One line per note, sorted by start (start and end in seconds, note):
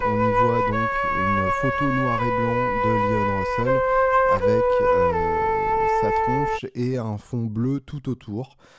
0.00 0.72 B4
0.72 2.18 C#5
2.18 3.65 B4
3.65 4.38 C5
4.40 5.12 B4
5.12 6.59 A4